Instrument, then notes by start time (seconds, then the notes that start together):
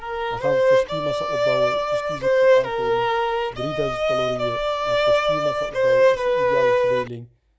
violin
0.00 A#4
0.41 C5
0.88 D5
2.21 C5
2.64 A#4
3.55 D#5
4.38 D5
5.74 C5
6.17 B4